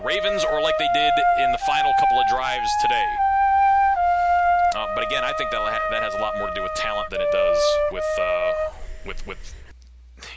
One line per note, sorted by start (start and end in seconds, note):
0.00 0.78 D#5
0.78 1.57 F5
1.60 2.39 G5
2.42 3.17 G#5
3.17 3.95 G5
3.95 4.72 F5
4.72 7.09 D#5
7.13 7.92 D5
7.92 8.71 D#5